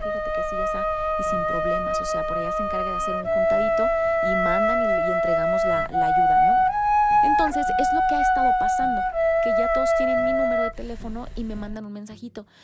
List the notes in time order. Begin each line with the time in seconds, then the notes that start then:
0.00 D#5
3.24 E5
5.90 F#5
6.68 G#5
7.51 F#5
9.12 E5